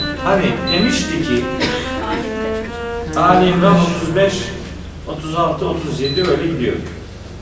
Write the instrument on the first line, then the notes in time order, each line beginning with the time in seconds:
cello
0.00 D4
0.17 C4
0.40 A#3
0.57 C4
0.81 D4
1.00 D#4
1.23 D4
1.40 C4
1.65 B3
1.83 C4
2.04 A#3
2.23 A3
2.66 A#3
3.06 D#3
3.49 F3
3.88 A#2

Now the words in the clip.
hani demişti ki? Ali İmran 35 36 37 öyle gidiyor.